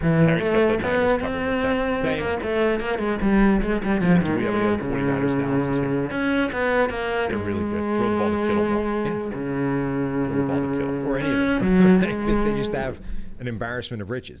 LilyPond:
\new Staff \with { instrumentName = "cello" } { \time 4/4 \tempo 4 = 150 e4 a4 b4 c'4~ | c'4. ais8 a4 ais8 gis8 | g4 gis8 g8 f8 dis8 gis4 | cis2.~ cis16 cis'8.~ |
cis'16 b4 ais4 gis4.~ gis16~ | gis2.~ gis16 cis8.~ | cis1 | cis'4 fis4 gis2 | }